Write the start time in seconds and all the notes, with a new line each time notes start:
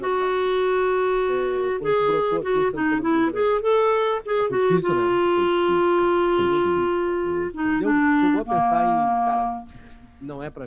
0.00 F#4
1.81 G#4
2.42 F#4
2.73 D#4
3.01 E4
3.32 G#4
3.61 A4
4.25 G#4
4.49 F#4
4.81 F4
7.54 D#4
7.82 D4
8.45 A#3